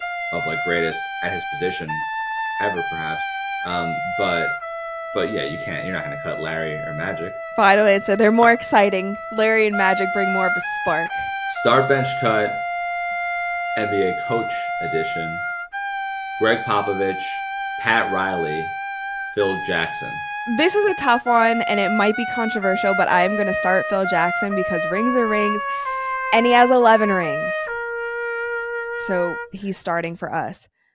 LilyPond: \new Staff \with { instrumentName = "trumpet" } { \time 4/4 \tempo 4 = 65 f''4 g''4 a''4 g''4 | f''4 e''2.~ | e''2~ e''8 f''4 gis''8 | g''8 f''2.~ f''8~ |
f''4 g''2.~ | g''4 gis''2 f''4 | fis''8 f''8 dis''4 f''8 dis''8 cis''4 | c''4 cis''8 dis''8 ais'2 | }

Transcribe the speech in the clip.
of like greatest at his position ever, perhaps. Um, but but yeah, you can't. You're not going to cut Larry or Magic. Final answer. They're more exciting. Larry and Magic bring more of a spark. Start bench cut NBA coach edition. Gregg Popovich, Pat Riley, Phil Jackson. This is a tough one and it might be controversial, but I am going to start Phil Jackson because rings are rings and he has 11 rings. So he's starting for us.